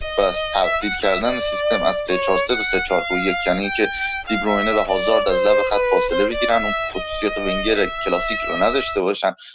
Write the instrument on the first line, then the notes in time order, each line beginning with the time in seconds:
violin
0.01 D#5
0.63 E5
0.81 F#5
1.03 E5
1.24 D5
2.08 C#5
2.48 F#5
2.88 F5
3.62 G5
4.27 F5
4.46 E5
4.88 D5
5.29 C5
5.70 B4
6.09 C5
6.31 D5
6.50 E5
6.94 D#5
7.75 E5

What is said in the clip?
و تبدیل کردن سیستم از 3 4 3 به 3 4 2 1 یعنی که دیبروینه و هازارد از لب خط فاصله بگیرن اون خصوصیت وینگر کلاسیک رو نداشته باشن.